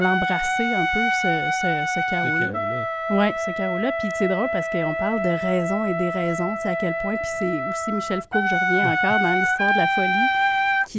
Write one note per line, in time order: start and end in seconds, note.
0.00 2.53 F#5
2.53 8.27 E5
8.31 9.58 F#5
9.58 10.86 G5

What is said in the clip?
l'embrasser un peu, ce, ce, chaos-là. Oui, ce chaos-là. Puis c'est drôle parce qu'on parle de raison et des raisons, tu sais, à quel point. Puis c'est aussi Michel Foucault que je reviens encore dans l'histoire de la folie, qui